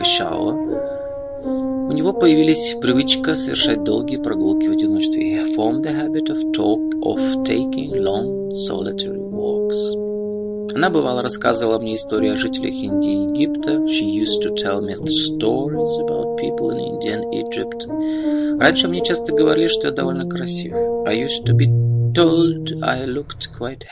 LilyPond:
\new Staff \with { instrumentName = "tuba" } { \time 4/4 \tempo 4 = 84 f'8 dis'8 cis'4 c'4 ais4 | c'4 d'4 dis'2~ | dis'2 c'4 g4~ | g4 gis2. |
cis'4 c'4 d'4 dis'4 | gis4 dis4 ais2~ | ais4 dis'8 d'8 c'8 ais8 a4 | f4 ais4 ais,4 dis4 | }